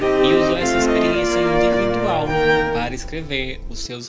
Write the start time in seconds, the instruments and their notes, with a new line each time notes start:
0.00 cello C4, viola D#4, violin G4 D#5
0.58 cello A3, viola C4, violin F4 F5
0.87 violin D#5
1.14 cello A#3, viola A#3, violin D5
1.73 cello A#2
2.25 cello D#3, violin A#4 G5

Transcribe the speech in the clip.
e usou essa experiência individual para escrever os seus